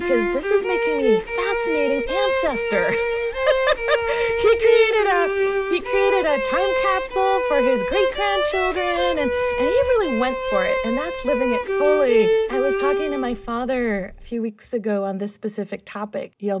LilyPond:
\new Staff \with { instrumentName = "violin" } { \time 4/4 \tempo 4 = 144 f'4 g'8 ais'4 a'8 ais'4~ | ais'4 c''4 ais'2 | c''4 ais'2 a'4 | g'2 b'4 c''4~ |
c''4 b'2 c''8 d''8~ | d''8 e''8 d''8 c''8 b'2 | c''2. b'4 | g'4 a'4 g'2 | }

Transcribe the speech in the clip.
because this is making me a fascinating ancestor. he created a he created a time capsule for his great grandchildren and and he really went for it and that's living it fully. I was talking to my father a few weeks ago on this specific topic he'll